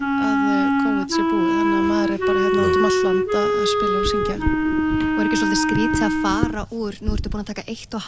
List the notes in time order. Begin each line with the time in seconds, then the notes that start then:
0.00 C#4
1.09 E4
2.18 F#4
3.25 G#4
4.37 D#4